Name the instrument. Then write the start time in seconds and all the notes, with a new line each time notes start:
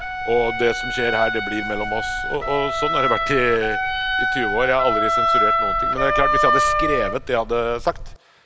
oboe
0.00 F#5
2.40 E5
3.60 F#5
4.77 E5
5.96 D5